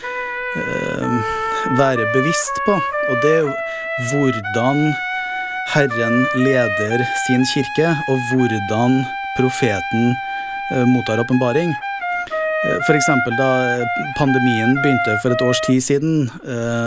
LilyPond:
\new Staff \with { instrumentName = "trumpet" } { \time 4/4 \tempo 4 = 122 b'2 a'2 | d''4 cis''4 d''4 e''4~ | e''4 fis''2. | d''4 dis''4 g''4 gis''4~ |
gis''4 g''2.~ | g''2. gis''4 | g''8 f''8 dis''4 f''4 g''4 | f''8 g''16 gis''16 g''4 f''4 dis''4 | }